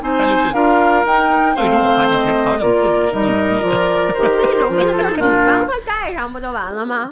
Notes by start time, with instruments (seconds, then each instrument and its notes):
0.00 bassoon C4, clarinet D#4, oboe C5, flute G#5
0.53 bassoon D4, clarinet F4, oboe A#4, flute F5
1.04 bassoon D#4, clarinet D#4, flute G5
1.54 bassoon A3, clarinet C4, oboe C5, flute F5
2.10 flute D#5
2.59 bassoon A#3, clarinet F4, oboe A#4, flute D5
3.10 bassoon G3, clarinet D#4, flute D#5
3.60 bassoon F3, clarinet F4, flute D5
4.14 bassoon D#3, clarinet G4, flute C5
4.67 bassoon F3, clarinet F4
4.91 oboe A4
5.08 clarinet D#4
5.16 bassoon A#2, clarinet D4, oboe F4, flute A#4